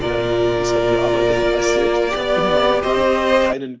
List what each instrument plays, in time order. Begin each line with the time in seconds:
0.00 cello A#2, viola F4, violin A#4 D5
1.42 cello A#3
2.09 viola G4, violin D5
2.15 cello B3
2.82 cello C4, violin C5 D#5